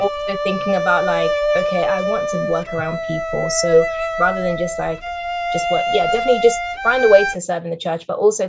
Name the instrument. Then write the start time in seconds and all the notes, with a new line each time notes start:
violin
0.00 D5
2.65 E5
5.01 F5
6.76 G5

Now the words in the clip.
also thinking about like, okay, I want to work around people. So rather than just like just work, yeah, definitely just find a way to serve in the church, but also